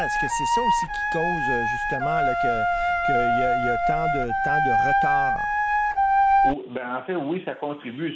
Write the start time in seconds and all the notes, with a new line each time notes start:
0.00 G#5
0.29 A#5
0.87 G#5
1.99 F5
4.27 G5
5.36 G#5
5.95 G5